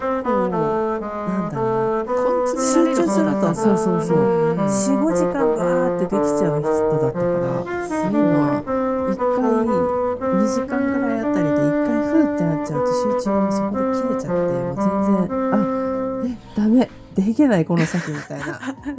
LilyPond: \new Staff \with { instrumentName = "bassoon" } { \time 4/4 \tempo 4 = 118 c'8 b8 a4 gis4 a4 | b4 c'4 g4 a4 | ais4 g4 f8 dis8 f4 | d4 dis4 f4 f'8 dis'8 |
d'4 c'4 b8 a8 b4 | c'4 cis'4 d'2~ | d'4 b4 g4 c'4 | f4 g4 c'2 | }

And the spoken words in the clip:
構なんだろうな。集中するとそうそうそうんん45時間バーってできちゃう人だったから。今 1回 2時間ぐらいあたりで1回フーってなっちゃうと集中がもうそこで切れちゃってもう全然あ えダメできないこの先みたいな